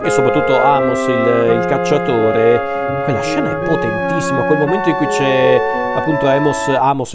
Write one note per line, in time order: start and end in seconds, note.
0.00 0.37 G#3
0.00 0.71 G#4
0.00 2.13 C5
0.00 0.72 F5
0.38 0.73 A#3
0.72 1.44 C4
0.72 1.43 G4
0.72 1.44 E5
1.44 2.15 F3
1.44 3.97 G#4
1.44 3.61 F5
2.13 2.86 C#4
2.13 6.77 C#5
2.88 3.22 C#3
3.22 3.57 D#3
3.60 4.67 F3
3.60 4.67 G#5
3.98 4.65 C#4
4.65 5.02 F#3
4.65 6.08 F#4
4.65 6.79 A5
5.02 5.37 G#3
5.41 5.72 A3
5.72 6.08 B3
6.08 6.79 C#4
6.08 6.79 E4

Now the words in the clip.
e soprattutto Amos, il, il, cacciatore. Quella scena è potentissima. Quel momento in cui c'è appunto Amos, Amos